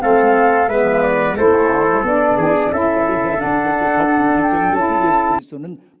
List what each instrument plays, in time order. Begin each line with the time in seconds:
0.00 tuba A3, saxophone C4, trumpet A4, flute F5
0.68 tuba G#3, saxophone B3, trumpet B4, flute E5
1.01 flute D5
1.36 tuba A3, saxophone E4, trumpet A4, flute C5
2.03 tuba B3, saxophone D4, flute D5
2.37 trumpet G#4
2.71 tuba C#4, saxophone E4, trumpet A4, flute E5
3.36 saxophone D4, flute F#5
3.43 tuba D4
4.42 flute G5
4.72 tuba C#4, saxophone E4, flute A5